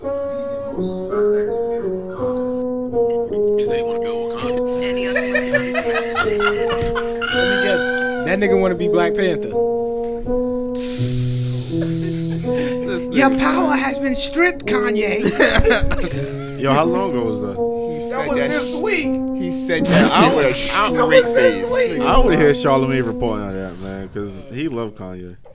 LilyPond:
\new Staff \with { instrumentName = "tuba" } { \time 4/4 \tempo 4 = 82 cis'4 fis8 gis8 ais8 fis8 b4 | ais8 gis8 ais4 b2 | ais8 gis8 ais4 b4. ais8 | gis4 ais4 b4 b,4 |
e4 b4 c'4 cis'4 | gis4 cis'4 cis4 b4 | ais4 b4 c'4 cis'4~ | cis'8 b8 ais4 b2 | }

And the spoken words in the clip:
be the most like to build Wakanda. He said he want to build Wakanda. And he also went to go to Jurassic Let me guess. That nigga want to be Black Panther. Your power has been stripped, Kanye. Yo, how long ago was that? He That said was that. this sh- week. he said that with a straight face. I would hear Charlamagne reporting on that, man, because he loved Kanye.